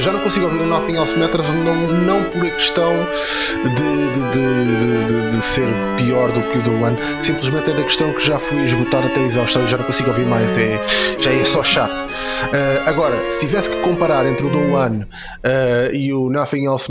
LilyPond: <<
  \new Staff \with { instrumentName = "violin" } { \time 4/4 \tempo 4 = 129 e''2 fis''4 g''8 fis''8 | e''4 fis''4 d''4 a''4~ | a''4 g''2 fis''4 | e''2. fis''4 |
a''2 gis''4 a''4 | gis''8 fis''8 e''4 dis''2 | cis''4 f''8 fis''8 gis''4 f''4 | cis''4 dis''4 cis''4 c''4 | }
  \new Staff \with { instrumentName = "violin" } { \time 4/4 cis''4 b'4 cis''4 b'4~ | b'8 a'2.~ a'8 | d''8 cis''8 b'4 a'4. b'8~ | b'4 a'2. |
d''8 c''8 b'2 cis''4 | dis''4 cis''2 c''4 | gis'4 cis''4 dis''4 cis''4 | f'4 c''4 ais'4. a'8 | }
  \new Staff \with { instrumentName = "viola" } { \time 4/4 gis'4. fis'8 e'4 d'4 | e'4 d'2~ d'8 e'8 | fis'4 g'8 fis'8 e'8 cis'8 d'4~ | d'4 cis'2 d'8 e'8 |
fis'2 e'2 | dis'4 gis'4 a'4 gis'8 fis'8 | e'4 gis'2. | ais'4 f'2. | }
  \new Staff \with { instrumentName = "cello" } { \time 4/4 cis'4 gis4 a4 b4 | cis'4 d'2~ d'8 cis'8 | b8 d'8 e'8 d'8 cis'8 a8 d'8 b8 | g4 a2 d4 |
d'4 dis'4 e'4 cis'4 | c'4 cis'4 fis4 gis4 | cis4 cis'4 c'4 cis'4 | c'8 ais8 a4 ais4 f4 | }
>>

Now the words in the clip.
já não consigo ouvir o Nothing Else Matters não, não por a questão de, de, de, de- de- ser pior do que o The One, simplesmente é da questão que já fui esgotar até a exaustão e já não consigo ouvir mais, é, já é só chato. Uh, agora, se tivesse que comparar entre o The One uh, e o Nothing Else